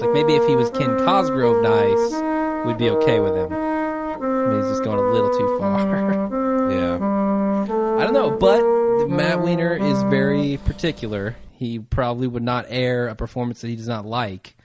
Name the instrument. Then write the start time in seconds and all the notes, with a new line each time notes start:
bassoon
0.00 A#3
0.71 C4
1.40 A#3
2.09 D#4
2.78 D#3
3.49 D#4
4.19 C4
4.89 B3
5.59 G3
6.29 C4
6.98 G3
7.67 A3
8.41 A#3
9.08 F3
9.77 G3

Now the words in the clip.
Like maybe if he was Ken Cosgrove nice, we'd be okay with him. But he's just going a little too far. Yeah. I don't know, but Matt Weiner is very particular. He probably would not air a performance that he does not like.